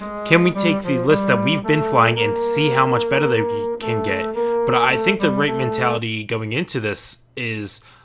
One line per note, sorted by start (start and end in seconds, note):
0.00 0.53 G#3
0.53 0.81 G3
0.83 1.08 F3
1.08 1.62 G3
1.63 2.14 A3
2.14 3.78 A#3
3.81 4.34 A3
4.34 4.88 A#3
4.88 5.15 A3
5.18 5.45 G3
5.45 5.99 A3